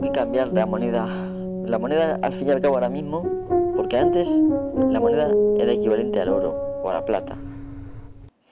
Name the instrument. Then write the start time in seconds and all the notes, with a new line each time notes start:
tuba
0.00 C#4
0.50 F#3
3.23 F#4
3.50 F4
3.72 F#4
4.00 F4
4.25 D#4
4.48 C#4
4.76 C4
4.99 A#3
5.24 G#3
6.27 C#4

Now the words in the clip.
que cambiar la moneda, la moneda al fin y al cabo ahora mismo, porque antes la moneda era equivalente al oro o a la plata,